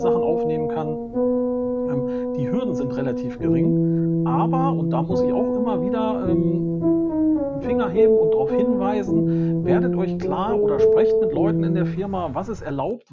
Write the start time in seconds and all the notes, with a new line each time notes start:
0.00 A#3
1.13 B3
3.40 E3
5.10 B3
6.25 E3
6.81 E4
7.09 D#4
7.35 C#4
7.63 B3
7.95 A3
8.49 B3
9.07 E3
9.64 F3
10.21 F#3
10.47 G#3
10.76 A3
11.34 E3